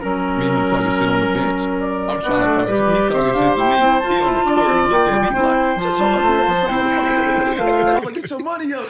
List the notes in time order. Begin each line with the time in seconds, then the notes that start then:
0.00 F#3 C#4 A#4
1.79 D5
2.22 B3 D4 F#4
2.43 A3
2.66 G3 G4 B4
3.11 C4 C5 E5
3.33 D4 F5
3.56 E4 G5
3.78 C4 E4
3.99 F4 A5
4.23 E4
4.44 D4 D5
4.65 C4
4.90 A#3 G5
5.09 G3
5.33 C4 E4 C5
5.76 F3 F4 A5
5.97 G3
6.22 A3
6.46 F3
6.67 C4 E4 G5
7.57 A3 F4 F5